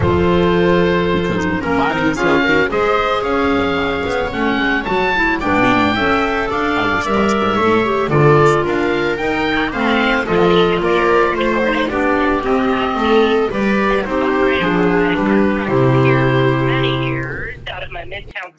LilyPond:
<<
  \new Staff \with { instrumentName = "oboe" } { \time 4/4 \tempo 4 = 111 c''2. ais'4 | f''4 dis''4 f''2 | fis''4 a''4 g''2 | f''4 e''2 d''4 |
f''4 g''4 f''4 dis''4 | d''4 c''4 d''4 dis''4~ | dis''4 d''4 c''2 | b'4 c''2. | }
  \new Staff \with { instrumentName = "viola" } { \time 4/4 a'2. ais'4 | gis'8 ais'8 c''4 cis''2~ | cis''2 d''4 e''4 | d''2 cis''4 a'4 |
ais'2 c''4 a'4 | ais'4 c''4 g'2 | a'4 b'4 g'4 gis'4 | g'1 | }
  \new Staff \with { instrumentName = "clarinet" } { \time 4/4 f'2~ f'8 dis'8 cis'8 dis'8 | f'8 fis'8 gis'2. | cis'4 fis'8 e'8 d'4 a'4~ | a'4 ais'4 a'8 g'8 f'4~ |
f'4 dis'4 c'4 f'4~ | f'4. dis'8 d'4 c'4~ | c'4 g'4 dis'4 d'4~ | d'4 e'2. | }
  \new Staff \with { instrumentName = "double bass" } { \time 4/4 f2. ais8 c'8 | cis'4 gis4 cis'4. b8 | a8 gis8 fis4 b4 cis'4 | d'4 g4 a4 d4 |
d'4 dis'4 a4 f4 | ais4 a4 b4 c'4 | a4 g4 c'4 f4 | g4 c2. | }
>>